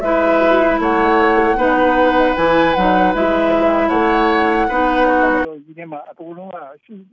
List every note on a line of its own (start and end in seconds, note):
0.00 0.79 G#3
0.00 1.57 E4
0.00 0.80 B4
0.00 0.78 E5
0.79 1.56 A3
0.79 1.57 C#5
0.79 2.36 F#5
1.56 2.34 B3
1.56 2.35 D#4
1.56 3.88 B4
2.36 2.76 E3
2.36 2.75 E4
2.36 2.73 G#5
2.73 3.14 F#3
2.73 3.13 D#4
2.73 3.12 F#5
3.13 3.89 G#3
3.13 4.69 E4
3.13 3.88 E5
3.88 4.67 A3
3.88 4.66 C#5
3.88 5.44 F#5
4.68 5.45 B3
4.68 5.45 D#4
4.68 5.07 B4
5.07 5.45 F#4